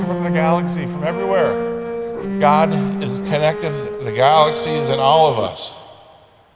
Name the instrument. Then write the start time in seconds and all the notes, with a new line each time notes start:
double bass
0.00 F3
1.07 A#3
2.21 G3
3.29 G#3
4.37 A#3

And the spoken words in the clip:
from the galaxy, from everywhere. God is connected the galaxies and all of us.